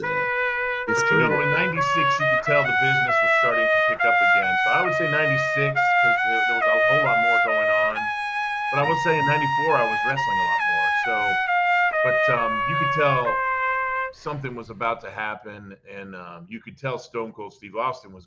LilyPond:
\new Staff \with { instrumentName = "trumpet" } { \time 4/4 \tempo 4 = 136 b'2 ais'4 b'4 | cis''4 dis''8 e''8 fis''4 e''4 | dis''4 f''4 fis''4 dis''4~ | dis''4 f''4 fis''4 dis''4 |
f''4 dis''4 gis''2 | ais''2 gis''4 ais''4 | gis''4 fis''4 f''4 dis''4 | cis''2 c''2 | }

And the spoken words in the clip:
Uh, this but you know, in '96, you could tell the business was starting to pick up again. So I would say '96 because there, there was a whole lot more going on. But I would say in '94, I was wrestling a lot more. So, but um, you could tell something was about to happen, and um, you could tell Stone Cold Steve Austin was